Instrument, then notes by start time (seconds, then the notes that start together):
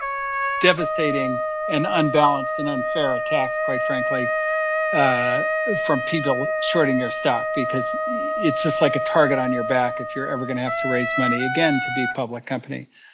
trumpet
0.00 C#5
0.77 D#5
10.65 E5
11.38 F#5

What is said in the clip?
devastating and unbalanced and unfair attacks, quite frankly, uh, from people shorting your stock because it's just like a target on your back if you're ever going to have to raise money again to be a public company.